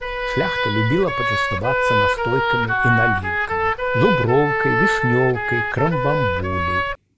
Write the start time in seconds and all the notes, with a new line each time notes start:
0.00 B4
1.06 C#5
1.63 B4
2.16 A#4
2.67 F#4
3.22 G#4
3.48 A4
3.78 B4
4.27 A4
5.34 G#4
5.77 A4
5.90 B4
6.42 C#5